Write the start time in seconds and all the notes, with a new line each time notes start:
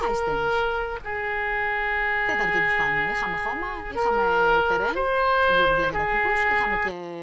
0.00 A#4
1.04 G#4
3.94 A#4
4.94 C5
5.92 G#4